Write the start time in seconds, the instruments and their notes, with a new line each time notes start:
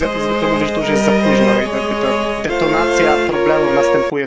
0.00 cello G#3, viola G#4, violin C5 D#5
0.80 cello G3, violin A#4, viola A#4
1.21 violin C5
1.62 cello G#3, viola G#4, violin C#5
2.47 cello A3, viola F4, violin C5 F5
3.28 cello A#3, violin A#4 C#5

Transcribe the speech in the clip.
ja zwykle mówię, że to już jest za późno i jakby ta detonacja problemów następuje